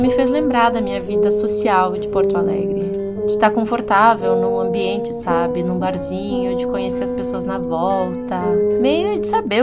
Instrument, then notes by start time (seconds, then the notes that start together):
tuba
0.02 B3
1.06 G#3
2.11 G3
3.15 G#3
4.20 A#3
5.27 B3
5.79 C#4
6.29 B3
8.39 G#3